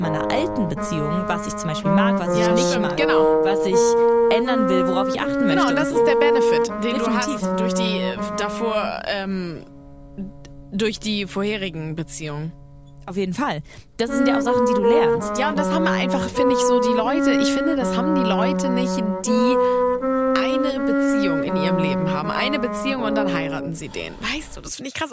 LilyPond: \new Staff \with { instrumentName = "bassoon" } { \time 4/4 \tempo 4 = 81 gis,4 gis4. g8 f4 | dis4 ais4 c'4 cis'4 | ais4 gis4 fis4 gis4 | cis1~ |
cis2. cis'8 b8 | ais8 gis8 fis4 b4 cis'4 | fis2 b4 c'4 | cis'4 fis4 gis4 cis4 | }